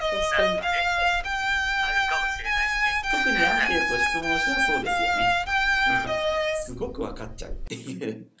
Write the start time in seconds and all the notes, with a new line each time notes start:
0.00 D#5
0.62 F5
1.24 G5
2.44 G#5
3.03 G5
3.63 G#5
4.22 G5
4.85 F5
5.46 G5
6.06 D#5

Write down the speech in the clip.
確かに。なんかねあるかもしれないよね。特にアンケート質問しはそうですよね。うんすごく分かっちゃうっていう。